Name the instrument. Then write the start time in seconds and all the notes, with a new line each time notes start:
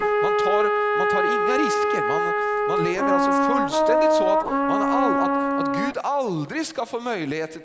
trombone
0.00 G#4
2.98 C#4
3.70 D#4
4.48 C#4